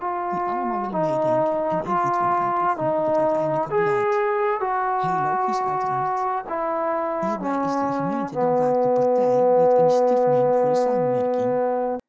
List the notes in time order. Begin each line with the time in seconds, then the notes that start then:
0.00 F4
0.91 D#4
1.85 F4
2.77 D#4
3.70 G#4
4.60 F#4
6.49 E4
7.40 C#4
8.31 B3